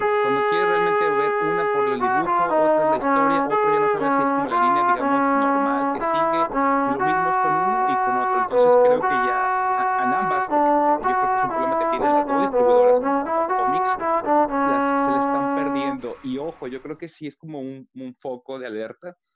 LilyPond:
\new Staff \with { instrumentName = "trombone" } { \time 4/4 \tempo 4 = 120 gis'1 | fis'8 f'8 dis'4 cis'4 gis'4 | cis'4 f'4 cis'2 | e'4 cis'4 fis'2~ |
fis'4 b4 fis'2~ | fis'4 d'4 fis'4 e'4 | d'8 cis'8 b4 cis'8 e'8 fis'4 | e'8 d'8 cis'2. | }